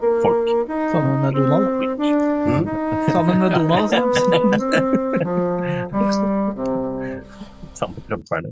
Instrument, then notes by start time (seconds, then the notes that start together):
bassoon
0.00 A#3
0.67 D#4
1.32 C4
1.97 D4
2.65 D#4
3.94 B3
4.57 C4
5.23 F3
5.92 G3
6.54 C3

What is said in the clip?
folk. sammen med Donald. Mm. Sammen med Donald, sier med trumperne.